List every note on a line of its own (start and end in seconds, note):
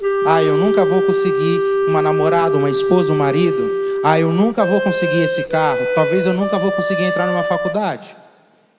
0.00 4.55 G4
4.56 5.47 C5
5.49 6.38 B4
6.38 7.74 D5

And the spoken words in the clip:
Ah, eu nunca vou conseguir uma namorada, uma esposa, um marido. Ah, eu nunca vou conseguir esse carro. Talvez eu nunca vou conseguir entrar numa faculdade.